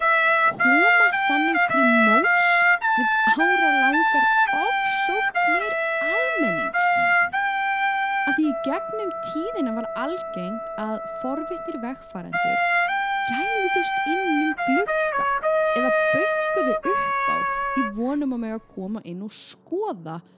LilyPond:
\new Staff \with { instrumentName = "trumpet" } { \time 4/4 \tempo 4 = 107 e''4 f''4 g''8. f''16 e''4 | f''4 a''4 g''4 a''4 | g''4. f''8 e''2 | f''4 g''2 e''4~ |
e''1~ | e''2 f''4 g''4~ | g''2 f''8 dis''8 cis''8 dis''8~ | dis''2 cis''2 | }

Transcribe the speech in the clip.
koma þannig til móts við ára langar ofsóknir almennings. Að því í gegnum tíðina var algengt að forvitnir vegfarendur gægðust inn um glugga eða bönguðu upp á í vonum að með að koma inn og skoða